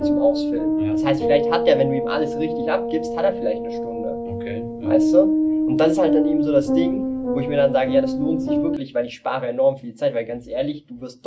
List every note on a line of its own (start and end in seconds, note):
0.00 0.57 D4
0.57 1.17 D#4
1.20 4.82 A#3
4.82 6.03 D#4
6.03 6.64 D4
6.66 7.24 C4
7.24 7.85 B3
7.85 8.46 C4
8.47 8.77 D4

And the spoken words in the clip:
zum Ausfüllen. Ja. Das heißt, vielleicht hat der, wenn du ihm alles richtig abgibst, hat er vielleicht eine Stunde. Okay. Ja. Weißt du? Und das ist halt dann eben so das Ding wo ich mir dann sage, ja, das lohnt sich wirklich, weil ich spare enorm viel Zeit, weil ganz ehrlich, du wirst